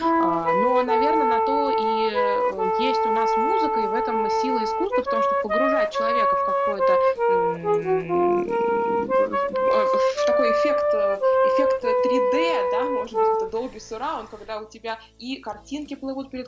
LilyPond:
\new Staff \with { instrumentName = "saxophone" } { \time 4/4 \tempo 4 = 142 e'4 b'4 a'2~ | a'4 b'4 a'2~ | a'2.~ a'8 b'8 | cis''4 dis''4 cis''2 |
c''4 ais'4 gis'8 fis'8 f'4 | ais'4. c''8 cis''8 c''4. | d''2~ d''8 c''4. | b'2. a'4 | }